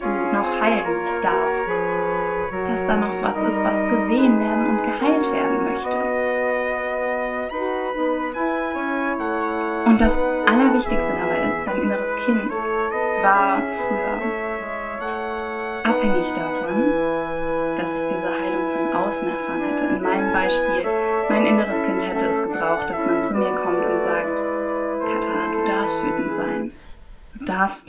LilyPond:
<<
  \new Staff \with { instrumentName = "trumpet" } { \time 4/4 \tempo 4 = 72 cis''1 | dis''4 b'4 cis''4 dis''4~ | dis''4 b''4 gis''4 fis''4~ | fis''4 e''4 b'4 cis''8 dis''8 |
e''2 fis''2 | gis''1 | e''16 gis''8. e''2 fis''8 e''8 | d''2 c''4 b'4 | }
  \new Staff \with { instrumentName = "flute" } { \time 4/4 gis'4 ais'4 b'4 ais'4~ | ais'4 gis'4 fis'2~ | fis'4 b'4. cis''4. | b'8 a'8 gis'4 b'4 a'4 |
gis'4 cis''2 b'4~ | b'1 | a'8 b'8 cis''8 d''8 a'2 | b'2~ b'8 a'4 gis'8 | }
  \new Staff \with { instrumentName = "saxophone" } { \time 4/4 f'4. fis'8 gis'4 fis'4 | dis'2 cis'4 b4~ | b4 fis'8 dis'8 e'2 | dis'4 b4 e'2~ |
e'2. dis'4 | e'1~ | e'4 a'4 e'8 cis'8 d'8 e'8 | fis'4 e'2. | }
  \new Staff \with { instrumentName = "bassoon" } { \time 4/4 cis'8 c'8 ais4 f4 fis4 | g4 gis4 ais4 b4~ | b4 dis'8 b8 e'8 cis'8 a4 | b4 e4 gis4 a8 b8 |
cis'8 b8 a8 gis8 a4 b4 | e2 e'4. d'8 | cis'8 b8 a8 b8 cis'8 a8 d'8 cis'8 | b8 a8 gis4 a4 e4 | }
>>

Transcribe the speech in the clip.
du noch heilen darfst. Dass da noch was ist, was gesehen werden und geheilt werden möchte. Und das Allerwichtigste dabei ist, dein inneres Kind war früher abhängig davon, dass es diese Heilung von außen erfahren hätte. In meinem Beispiel, mein inneres Kind hätte es gebraucht, dass man zu mir kommt und sagt, Katha, du darfst wütend sein. Du darfst